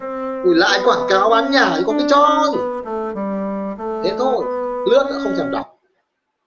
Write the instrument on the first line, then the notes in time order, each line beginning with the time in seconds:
bassoon
0.00 C4
0.66 B3
1.27 C#4
1.88 D4
2.20 C#4
2.51 B3
2.84 A3
3.14 G3
3.77 A3
4.38 B3
5.03 C#4